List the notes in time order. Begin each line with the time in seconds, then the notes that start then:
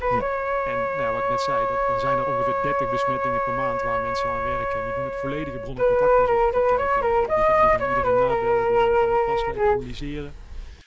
0.00 B4
0.20 C#5
5.78 B4
6.27 A#4
6.52 B4
6.77 C#5
7.02 A#4
7.27 D#5
7.79 C#5
8.03 B4
8.28 A#4
9.55 G#4